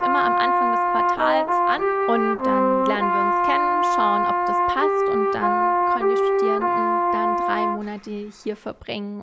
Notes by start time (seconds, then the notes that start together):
0.00 F4
1.18 D#4
1.47 F4
1.77 G4
2.38 C4
2.99 F4
4.77 G4
5.41 F4
6.00 G4
6.60 F4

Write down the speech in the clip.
immer am Anfang des Quartals an und dann lernen wir uns kennen, schauen, ob das passt und dann können die Studierenden dann drei Monate hier verbringen